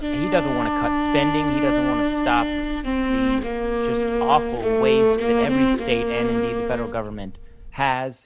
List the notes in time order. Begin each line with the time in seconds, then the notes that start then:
0.00 D4
2.84 C4
3.42 A#3
4.62 A3
5.19 A#3
5.48 C4
5.79 A#3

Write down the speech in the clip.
He doesn't want to cut spending. He doesn't want to stop the just awful waste that every state and indeed the federal government has.